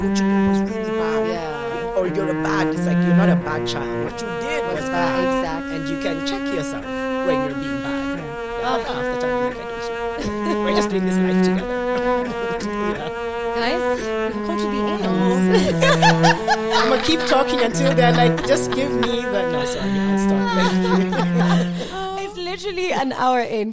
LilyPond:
\new Staff \with { instrumentName = "cello" } { \time 4/4 \tempo 4 = 88 g4 a4 ais4 dis4 | f4 ais,4 ais4 c'4 | cis'2 c'4 cis'4 | ais4 b4 ais4 gis4 |
fis4 b4 ais8 gis8 ais4 | b8 a8 gis4 fis4 e4 | a4 b4 e4 b,4 | b4 g4 fis4 f4 | }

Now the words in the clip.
What you did was really bad. Yeah. You- or you're a bad, it's like you're not a bad child. What you did Was was, bad, bad. exactly. And you can check yourself when you're being bad. Yeah. Yeah. But ah. half the time, I'm like, I don't know. Yeah. We're just doing this life together. Yeah. yeah. Guys, we have come to the end. No. I'm gonna keep talking until they're like, just give me the. No, sorry, I'll stop. Thank you. It's literally an hour in.